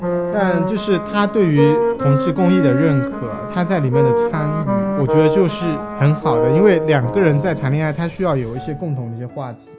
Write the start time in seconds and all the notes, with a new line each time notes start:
0.00 F3
0.37 F#3
0.74 G#3
1.55 A#3
1.98 C4
2.34 C#4
3.10 G#3
3.91 A#3
4.30 G#3
4.65 G3
5.05 D#3
5.46 G#3
6.21 D#3
7.00 G#2